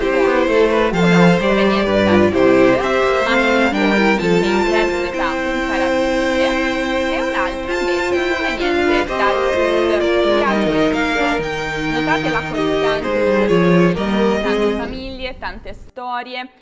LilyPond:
<<
  \new Staff \with { instrumentName = "violin" } { \time 4/4 \tempo 4 = 129 c''2 f''4 d''4~ | d''4 c''4 e''4 f''4 | g''4 a''2 g''4~ | g''1~ |
g''8 a''4 g''4 f''4 dis''8~ | dis''4. d''4 dis''4 f''8~ | f''8 g''2~ g''8 dis''4 | c''4 cis''4 dis''2 | }
  \new Staff \with { instrumentName = "violin" } { \time 4/4 g'4 a'8 b'8 c''2 | b'4 g'4 c''2 | ais'4 a'8 ais'8 c''2~ | c''1~ |
c''2. b'8 c''8~ | c''4. ais'2~ ais'8~ | ais'2. g'4 | gis'2 ais'4 gis'4 | }
  \new Staff \with { instrumentName = "viola" } { \time 4/4 e'2 a'4 g'4~ | g'8 f'8 e'4 g'4 c'4 | d'8 e'8 f'2 e'4~ | e'1~ |
e'8 f'4. e'8 f'4 g'8~ | g'8 f'2 dis'4. | d'8 dis'2.~ dis'8~ | dis'4 f'4 ais4 c'4 | }
  \new Staff \with { instrumentName = "cello" } { \time 4/4 c'8 b8 a4 f4 g4 | g,4 c4 c'8 ais8 a4 | g4 f8 g8 a8 ais8 c'4~ | c'1~ |
c'8 f'4 e'4 d'4 c'8 | ais8 a4 ais8 gis8 g8 dis8 ais8~ | ais8 dis2.~ dis8 | gis8 g8 f4 g4 gis4 | }
>>